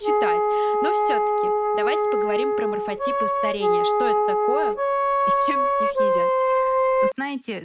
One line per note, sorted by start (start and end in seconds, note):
0.00 2.97 G#4
2.97 3.56 C#5
3.56 4.74 G#4
4.74 5.93 C#5
5.94 7.12 C5